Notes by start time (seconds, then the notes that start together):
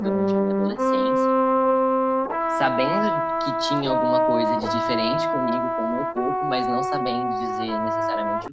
0.00 G3
0.76 C4
2.30 E4
3.85 D#4
4.64 E4
6.15 F#4
7.67 E4